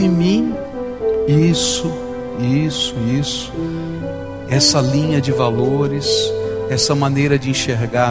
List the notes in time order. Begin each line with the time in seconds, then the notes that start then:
0.00 E4
0.22 D#4
0.50 C#4
0.73 B3
0.99 A3
1.50 B3
3.53 E3
4.00 C#4
4.51 D4
4.78 C#4
5.01 B3
5.27 A3
5.51 G#3
6.03 A3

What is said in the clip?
em mim isso, isso, isso, essa linha de valores, essa maneira de enxergar